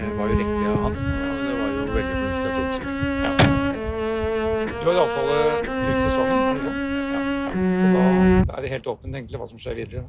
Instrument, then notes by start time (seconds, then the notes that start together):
cello
0.00 G#3
0.94 C#4
1.87 C4
2.83 C#4
3.74 A3
4.70 A#3
5.66 C4
6.56 C#4
7.53 F#3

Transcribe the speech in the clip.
var jo riktig av han, og det var jo veldig fornuftig av Tromsø. Ja. Du har avtale ut sesongen, er det sånn? Ja. ja. Så da, da er det helt åpent egentlig hva som skjer videre.